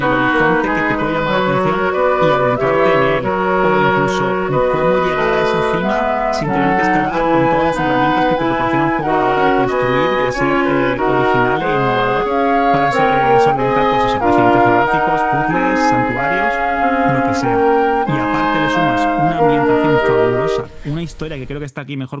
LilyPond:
<<
  \new Staff \with { instrumentName = "flute" } { \time 4/4 \tempo 4 = 93 b'2 cis''4 d''4 | e''4 cis''2 dis''4~ | dis''4 e''4 fis''4 gis''4 | fis''4 gis''4 fis''4 gis''4~ |
gis''4 fis''2 f''4 | g''4 gis''4 f''4 fis''4 | gis''4 f''2 g''4 | gis''4 f''4. dis''4. | }
  \new Staff \with { instrumentName = "oboe" } { \time 4/4 fis'4 gis'8 b'4 ais'8 b'4 | cis''4 ais'2 b'4~ | b'2 a'4 b'4~ | b'2 ais'4 dis''4 |
cis''8 b'8 ais'4 c''4 cis''4~ | cis''4 dis''4 ais'2 | gis'2. ais'4 | c''2 ais'2 | }
  \new Staff \with { instrumentName = "clarinet" } { \time 4/4 dis'2 fis'2 | g'4 fis'2.~ | fis'4 b4 cis'8 dis'8 e'4 | dis'4 e'4 fis'2 |
f'4 fis'4 gis'2 | ais'4 gis'4 f'4 dis'4~ | dis'4 cis'2. | dis'2 d'4 g'4 | }
  \new Staff \with { instrumentName = "bassoon" } { \time 4/4 b8 ais8 gis4 fis4 b4 | e4 fis2 b4 | a4 gis4 fis4 e4 | b4 e'4 dis'8 cis'8 b4 |
cis'4 dis'4 gis4 cis'4 | c'8 ais8 c'4 d'4 dis'4 | c'4 cis'4 c'4 ais4 | gis2 ais4 dis4 | }
>>